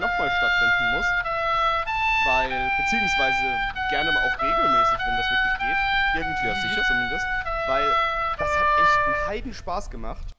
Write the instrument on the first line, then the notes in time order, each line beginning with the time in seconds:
oboe
0.00 F5
1.24 E5
1.86 A5
2.49 G5
3.75 F#5
4.38 E5
4.98 F#5
5.58 G5
6.21 F#5
7.44 E5
8.38 D5